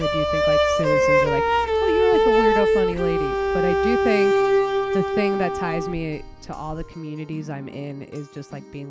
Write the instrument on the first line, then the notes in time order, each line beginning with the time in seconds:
violin
0.00 D5
0.83 C5
1.25 A#4
1.66 A4
2.97 G4